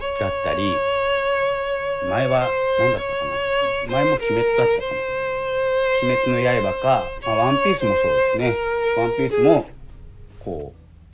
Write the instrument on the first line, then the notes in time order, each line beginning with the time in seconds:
violin
0.00 C#5
2.40 C5
2.97 C#5
3.89 C5
4.19 A#4
4.79 C5
7.22 C#5
7.79 C5
8.40 A#4
9.29 G#4